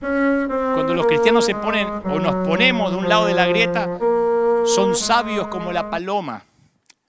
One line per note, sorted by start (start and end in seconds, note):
0.02 0.48 C#4
0.48 0.98 C4
1.00 1.50 A#3
1.50 2.00 G#3
2.04 3.01 F#3
3.01 3.99 F3
3.99 4.99 A#3
4.99 5.99 G#3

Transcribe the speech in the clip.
Cuando los cristianos se ponen o nos ponemos de un lado de la grieta, son sabios como la paloma